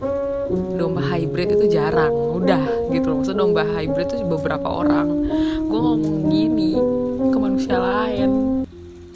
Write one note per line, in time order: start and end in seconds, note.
0.01 0.49 C#4
0.50 0.95 F#3
0.95 1.43 C#3
1.43 1.91 G#3
1.91 2.39 A#3
2.42 2.65 C4
2.65 2.88 A#3
2.88 3.33 C4
3.33 3.81 G#3
3.86 4.80 C#4
4.80 5.28 D4
5.29 5.77 D#4
5.78 6.23 D#3
6.23 6.71 D#4
6.73 7.18 B3
7.18 7.66 C4
7.68 8.16 B3
8.17 8.64 C4